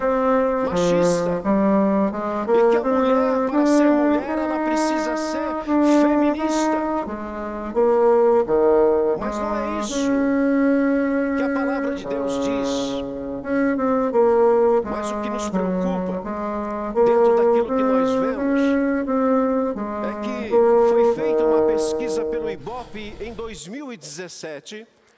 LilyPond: \new Staff \with { instrumentName = "bassoon" } { \time 4/4 \tempo 4 = 85 c'4 f4 g4 gis8 ais8 | c'4 d'4 dis'2 | d'4 dis'4 gis4 ais4 | dis4 gis4 cis'2~ |
cis'4 cis2 cis'8 c'8 | ais4 gis4 fis4 gis4 | ais4 c'4 cis'4 c'4 | gis4 ais4 dis2 | }